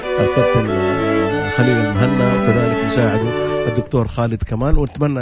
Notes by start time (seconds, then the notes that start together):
0.00 B3 F#4 B4 D5
0.36 G4
0.65 C#4 F#4 A4 E5
0.97 E4
1.29 D4 F#5
1.94 G3 B4 E5
2.27 C#4
2.41 B3
2.53 A3 C#4 A4
3.19 D3 F#4 D5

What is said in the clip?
الكابتن آه خليل المهنا وكذلك مساعده الدكتور خالد كمان. ونتمنى